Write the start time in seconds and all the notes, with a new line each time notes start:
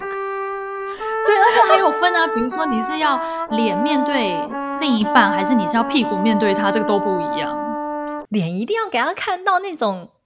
0.00 G4
0.99 A4
2.50 F#4
3.01 E4
3.49 D4
4.50 C#4
5.01 D4
5.77 C#4
6.00 D4